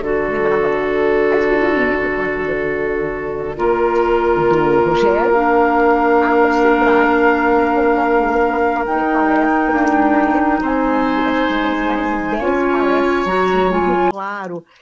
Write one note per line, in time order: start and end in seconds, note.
0.00 3.53 D3
0.00 3.56 F#4
0.00 3.56 A4
0.00 5.31 D5
3.56 8.86 A#3
3.56 5.33 F4
3.56 10.61 A#4
5.31 8.86 D4
5.31 8.84 F5
8.85 9.72 D#4
8.85 12.39 D#4
8.85 10.61 G5
9.72 10.60 D4
10.61 11.49 C4
10.61 12.37 C5
10.61 13.26 G#5
11.49 12.37 G#3
12.38 13.25 C#4
12.38 13.27 F4
12.38 14.11 C#5
13.25 14.11 F#3
13.25 13.71 F#4
13.25 13.70 A#5
13.71 14.11 F4
13.71 14.11 G#5